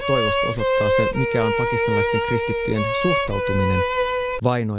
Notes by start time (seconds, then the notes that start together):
0.00 C#5
0.58 C5
1.12 A#4
2.74 C#5
3.30 B4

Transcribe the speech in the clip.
toivosta osoittaa se, mikä on pakistanilaisten kristittyjen suhtautuminen vainoa